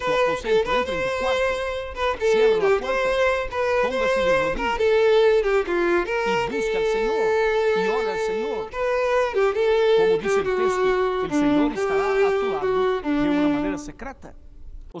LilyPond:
\new Staff \with { instrumentName = "violin" } { \time 4/4 \tempo 4 = 138 b'4 a'8 b'8 c''2~ | c''8 b'8 a'4 g'8 c''4. | b'4 c''4. ais'8 a'4~ | a'8 g'8 f'4 ais'4 a'4~ |
a'1 | b'4. g'8 a'4. g'8 | fis'2 d'4 g'4~ | g'4 fis'4 d'2 | }